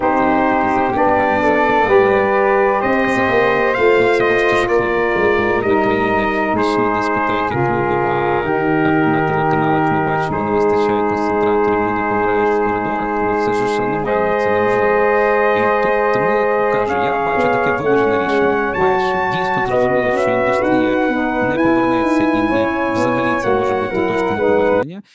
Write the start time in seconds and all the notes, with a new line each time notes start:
0.00 C4 D#4 G4 C5
0.94 B3 D4 D5
1.42 A4
1.86 G3 G4 B4
2.80 C4 C5 D#5
3.29 A#3
3.74 A3 F4 F5
4.20 D#5
4.68 A#3 A#4 D5
5.15 G#3
5.62 G3 D#4 D#5
6.54 G#3 G#4 C5
7.50 C#3 F4 A#4
8.43 D#3 D#4 G4
10.30 G#3 G#4 C5
14.03 G#4 C5 D#5
16.86 C#4 C#5 F5
17.36 B3
17.81 A3 C#4 F#5
18.26 G#3
18.73 F#3 F#4 A5
19.70 B3 B4 D#5
20.12 C#4 E5
20.62 D#4 F#5
21.08 B3 D#4
21.54 E4 G#5
22.01 D#4
22.49 C#4 C#5
22.96 B3
23.41 A#3 F#4 F#5
23.89 F#3 E4 A#4
24.35 G#3 D#4 B4